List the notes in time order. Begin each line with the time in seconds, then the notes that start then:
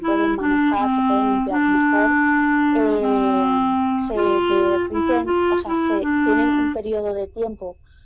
0.00 E4
0.39 D4
0.77 C4
1.49 D4
2.99 C4
4.14 F4
4.90 E4
5.24 F4
5.66 E4
6.00 D4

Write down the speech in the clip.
pueden manejar, se pueden limpiar mejor, eh, se derriten, o sea, se tienen un periodo de tiempo